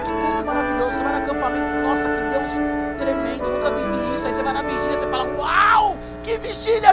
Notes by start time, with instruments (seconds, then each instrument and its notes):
0.00 bassoon A3, clarinet E4, oboe C#5, flute A5
0.43 bassoon B3, clarinet D4, oboe D5, flute G5
0.85 bassoon C#4, clarinet E4, oboe A4
1.28 clarinet D4, bassoon D4, flute F#5
1.70 bassoon D3
2.53 bassoon D4
2.95 bassoon C#4, clarinet E4, flute E5
3.37 bassoon B3, clarinet F#4, oboe B4, flute D5
3.60 bassoon A3
3.80 bassoon G3, clarinet E4
4.02 bassoon E3
4.19 bassoon A3, oboe A4, flute C#5
4.59 bassoon D3, clarinet F#4, flute D5